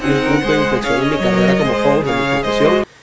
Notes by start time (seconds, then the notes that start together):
0.00 C4 D#4 G#4 F#5
0.22 A#4
0.41 G#3 G#4 C5
0.82 C#4 C#5 F5
1.01 D#5
1.19 F#3 A#4
1.61 G#3 G#4 C5
2.03 C#3 C#5 F5
2.42 G#3 C5 D#5
2.64 F#4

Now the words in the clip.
un punto de inflexión en mi carrera como host, en mi profesión,